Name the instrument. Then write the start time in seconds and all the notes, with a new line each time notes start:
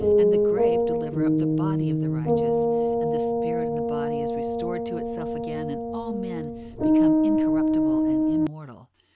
tuba
0.00 G#3
0.56 A#3
1.12 D#3
2.25 A#3
6.80 D#4